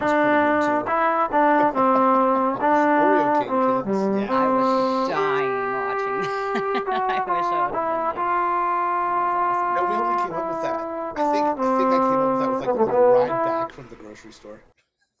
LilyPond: \new Staff \with { instrumentName = "trombone" } { \time 4/4 \tempo 4 = 140 d'2 e'4 d'4 | c'2 d'2 | c'4 g4 c'2 | g'1 |
fis'4 f'4 e'4 f'4~ | f'1 | e'2 d'4 c'4~ | c'4. b16 a16 b4 e'4 | }